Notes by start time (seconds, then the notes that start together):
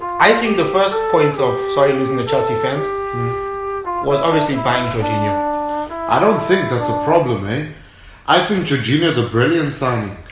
0.00 F4
0.44 G4
0.90 A4
1.36 G4
2.26 A4
2.74 G4
3.84 F4
4.08 E4
4.28 D4
4.53 E4
5.01 D4
5.89 E4
6.78 D4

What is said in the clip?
I think the first point of Sarri losing the Chelsea fans Hmm. was obviously buying Jorginho. I don't think that's a problem, eh? I think Jorginho's a brilliant signing.